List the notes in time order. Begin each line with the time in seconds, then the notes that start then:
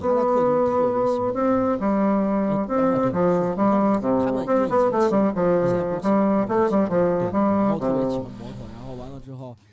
0.00 B3
1.34 C4
1.79 G3
2.67 C4
3.12 F3
3.56 G3
4.00 C3
4.46 C4
4.69 B3
4.91 A3
5.10 G3
5.34 F3
6.02 G3
6.48 A3
6.70 G3
6.89 F3
7.32 G3
7.79 C3